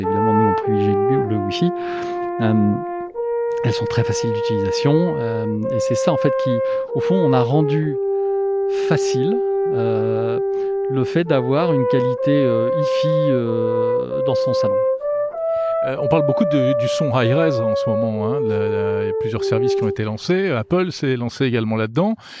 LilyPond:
\new Staff \with { instrumentName = "horn" } { \time 4/4 \tempo 4 = 96 a'4 g'4 f'2~ | f'4 ais'2.~ | ais'4 c''2 ais'4 | gis'8 g'2.~ g'8~ |
g'2 a'8 b'4 c''8~ | c''4. b'4 c''4. | d''8 e''4 d''2 cis''8~ | cis''4 a'2 g'4 | }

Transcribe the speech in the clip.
Évidemment, nous on privilégie le Wi-Fi. elles sont très faciles d'utilisation et c'est ça en fait qui, au fond, on a rendu facile le fait d'avoir une qualité hi-fi dans son salon. Euh, on parle beaucoup du son high-res en ce moment. Hein. il y a plusieurs services qui ont été lancés. Apple s'est lancé également là-dedans.